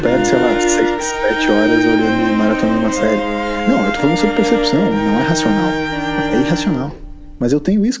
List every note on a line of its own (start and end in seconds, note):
0.00 0.98 D4
0.00 0.98 F4
0.00 2.00 A#4
0.00 0.98 F5
0.98 3.93 D#4
0.98 1.98 D#4
0.98 2.94 G5
1.98 2.96 C4
1.98 3.94 C5
2.94 3.95 G#3
2.94 4.91 F5
3.94 4.92 A#3
3.94 4.95 D4
3.94 6.89 A#4
4.91 6.89 D#3
4.91 5.90 D#4
4.91 6.87 G5
5.90 6.88 D4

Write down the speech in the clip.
perde, sei lá, seis, sete horas olhando, maratonando uma série. Não, eu tô falando sobre percepção, não é racional. É irracional. Mas eu tenho isso,